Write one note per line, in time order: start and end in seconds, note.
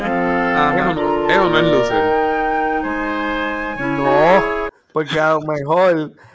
0.00 0.93 F3
0.00 0.95 C4
0.00 0.96 A4
0.00 0.94 F5
0.93 1.40 D3
0.93 1.88 F4
0.93 2.82 A#4
0.93 1.19 A#5
1.23 1.44 A5
1.43 1.90 A#2
1.43 1.89 D5
1.88 2.83 D#3
1.88 3.75 D#4
1.88 2.83 G5
2.82 3.77 G#3
2.82 3.76 C5
2.82 4.69 G#5
3.76 4.01 C#4
3.76 4.00 E4
3.76 4.69 C#5
4.00 4.25 D#4
4.00 4.24 F#4
4.25 4.69 E4
4.25 4.69 G#4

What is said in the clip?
es- Ajá. ¿Es o, no, ¿Es o no es loser? No, porque a lo mejor,